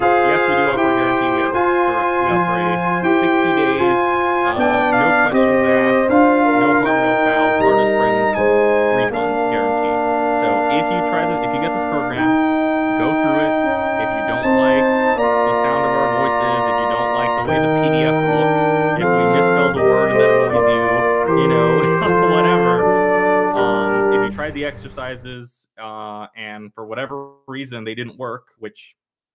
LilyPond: <<
  \new Staff \with { instrumentName = "trumpet" } { \time 4/4 \tempo 4 = 79 f''4 g''4 gis''2 | g''4 gis''4 g''8 f''8 dis''4 | f''4 g''4 ais''4 gis''4 | f''1 |
g''2. a''4 | ais''2. g''4~ | g''4 f''4 dis''4 d''4 | c''2 d''4 ais'4 | }
  \new Staff \with { instrumentName = "horn" } { \time 4/4 c''1~ | c''2 d''4 c''4~ | c''8 ais'2~ ais'8 c''4 | ais'1~ |
ais'2. c''4 | d''2. ais'4~ | ais'4 a'4 ais'8 c''8 d''8 ais'8~ | ais'4 a'2 g'4 | }
  \new Staff \with { instrumentName = "trombone" } { \time 4/4 gis'4 g'4 f'2 | g'4 f'4 d'4 g'4 | f'4 dis'2. | d'1 |
dis'1 | f'2. dis'4 | d'4 c'4 g'4 f'4 | g'4 f'4 d'2 | }
  \new Staff \with { instrumentName = "tuba" } { \time 4/4 f'4 e'4 f'4 f4 | e'4 f'4 b4 c'4 | d'4 dis'4 g4 gis4 | ais1 |
dis'2 cis'4 c'4 | ais2. dis4~ | dis4 f4 g8 a8 ais4 | e4 f4 fis4 g4 | }
>>